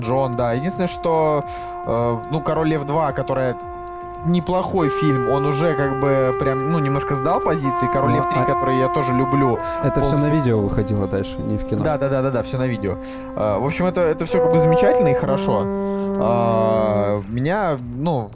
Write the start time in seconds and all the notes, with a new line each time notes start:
0.00 F4
4.78 G4
7.63 F4
9.55 E4
10.48 C4
14.27 B3
15.24 G3